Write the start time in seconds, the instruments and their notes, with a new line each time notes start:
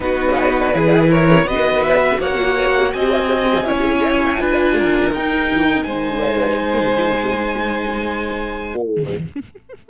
0.00 cello B3, viola D#4, violin F#4 B4
0.73 cello E3, viola E4, violin G#4
1.09 violin A#4 C#5
1.44 cello B3, viola F#4, violin B4 D#5
1.82 violin E5
2.20 cello A#3, violin C#5 F#5
2.92 cello C4, violin D#5 G#5
3.64 cello C#4, viola E4, violin C#5
4.38 cello D4, viola F4, violin B4
4.78 violin A#4
5.12 cello D#4, viola D#4, violin G5
5.83 cello G#3, violin C5 G#5